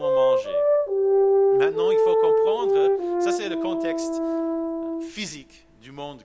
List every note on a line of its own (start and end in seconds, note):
0.00 0.43 C5
0.44 0.86 D5
0.86 1.72 G4
1.72 2.58 A4
2.58 2.98 G4
2.98 3.41 F4
3.41 5.12 E4